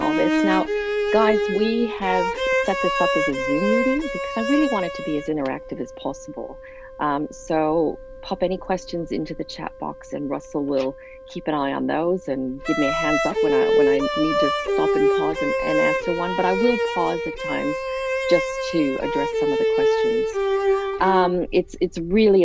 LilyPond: \new Staff \with { instrumentName = "violin" } { \time 4/4 \tempo 4 = 90 dis'4 gis'2 ais'8 c''8 | cis''4 c''4 cis''2 | c''1~ | c''1~ |
c''2. e''4 | a'4 d''4 g'4 c''4 | ais'2 c''2~ | c''8 ais'8 a'4. g'4 fis'8 | }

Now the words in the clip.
all this. Now, guys, we have set this up as a Zoom meeting because I really want it to be as interactive as possible. Um, so pop any questions into the chat box and Russell will keep an eye on those and give me a hands up when I when I need to stop and pause and, and answer one. But I will pause at times just to address some of the questions. Um, it's it's really